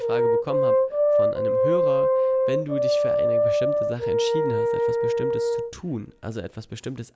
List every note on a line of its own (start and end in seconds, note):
0.00 0.44 A#4
0.46 0.90 C5
0.90 1.34 D5
1.34 2.67 C5
2.68 3.99 D5
3.99 5.76 A#4